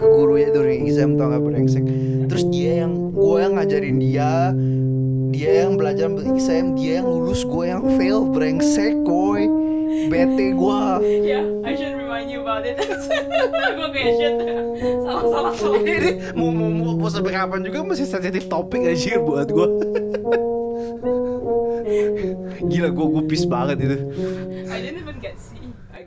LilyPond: \new Staff \with { instrumentName = "tuba" } { \time 4/4 \tempo 4 = 77 a4 d4 c4 f4 | g4 c2 g4 | c'4 b4 c'4 d'4 | dis'4 c'4 gis4 cis'4~ |
cis'2 ais4 b8 ais8 | gis8 fis8 e4 fis2 | b8 ais8 gis4 ais4 b8 ais8 | gis8 fis8 f8 dis8 f8 cis8 fis4 | }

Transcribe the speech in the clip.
ke guru ya during exam tau gak brengsek terus dia yang gue yang ngajarin dia dia yang belajar exam dia yang lulus gue yang fail brengsek koy bete gue Yeah, I should remind you about it. gua kayak shit. salah salah salah. ini, ini mau mau mau mau sampai kapan juga masih sensitif topik aja buat gue gila gue gue pis banget itu I didn't even get C. I